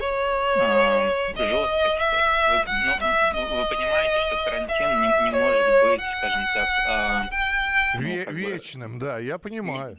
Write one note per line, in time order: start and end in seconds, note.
0.00 1.33 C#5
1.36 1.98 D#5
1.98 2.65 E5
2.66 2.99 F#5
3.00 3.33 E5
3.33 4.66 D#5
4.68 5.33 E5
5.33 5.98 C#5
5.98 7.31 F#5
7.31 7.97 G5